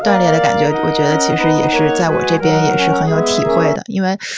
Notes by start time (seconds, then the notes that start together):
0.00 A#3 A#4 D5 F5
0.68 D#4 D#5 F#5
1.03 C#4
1.34 B3 D#4
1.71 A#3 C#5
2.05 G#3 F#4 B4 G#5
2.39 F#3 D#4 A#4 F#5
2.75 C#4
3.04 G#3 B3 G#4 E5
3.42 A#3 C#4